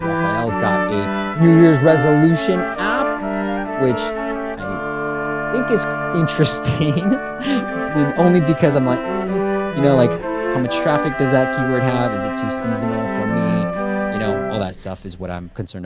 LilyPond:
<<
  \new Staff \with { instrumentName = "flute" } { \time 4/4 \tempo 4 = 131 b'4 d''4 e''2 | f''4 e''4 d''4 e''8 f''16 g''16 | e''2 d''2~ | d''1~ |
d''2~ d''16 e''4.~ e''16~ | e''16 d''4 e''8 d''8 c''4 d''8.~ | d''16 e''2.~ e''8.~ | e''4 d''2 e''4 | }
  \new Staff \with { instrumentName = "oboe" } { \time 4/4 g'4 a'4 b'4 a'4~ | a'4. g'8 f'4 ais'4 | a'8 ais'8 a'8 g'8 f'2~ | f'2.~ f'16 fis'8.~ |
fis'16 g'2.~ g'8 a'16~ | a'16 b'2 a'4 g'8.~ | g'1 | a'2 g'2 | }
  \new Staff \with { instrumentName = "saxophone" } { \time 4/4 e'4 d'2 cis'4 | d'4 cis'4 d'2~ | d'4 cis'4 a2~ | a1~ |
a16 b8 c'8 d'8 b8 c'8 d'8 e'8 fis'16~ | fis'16 g'4 gis'4 e'8 f'8 e'8 d'16~ | d'16 c'2.~ c'8.~ | c'2 b4 g4 | }
  \new Staff \with { instrumentName = "cello" } { \time 4/4 e4 fis4 g4 a4 | d4 a4 ais8 a8 g4 | a2 d2~ | d1~ |
d16 g8 a8 b8 g8 c'8 b8 c'8.~ | c'16 g4 e4 a4 b8.~ | b16 c'4 c4 c'4~ c'16 b8 | a8 g8 f4 g4 c4 | }
>>